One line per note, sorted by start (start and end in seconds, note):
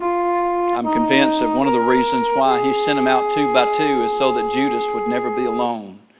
0.00 0.79 F4
0.81 1.62 D#4
1.62 2.43 A#4
2.43 5.66 G#4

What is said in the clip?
I'm convinced that one of the reasons why he sent them out two by two is so that Judas would never be alone.